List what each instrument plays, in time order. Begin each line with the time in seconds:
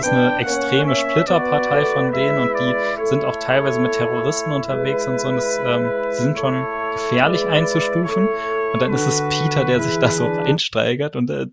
0.00 tuba B3, trombone D4, horn B4, trumpet G5
0.41 tuba A#3, trombone C#4, horn C#5, trumpet F#5
0.86 trumpet E5
1.26 tuba B3, trombone F#4, horn B4, trumpet D5
1.72 tuba A3
2.12 tuba G#3, trombone E4, trumpet E5
2.54 trumpet D5
2.96 tuba A3, horn A4, trumpet C#5
4.68 tuba G#3, trumpet B4, horn B4
6.35 tuba A3, horn A4, trumpet C#5
7.20 tuba G#3, horn B4, trumpet D5
8.03 tuba A3, horn A4, trumpet C#5
8.88 tuba D3, trombone F#4, trumpet B4
9.74 tuba E3, trombone E4, horn G#4
10.17 trombone D4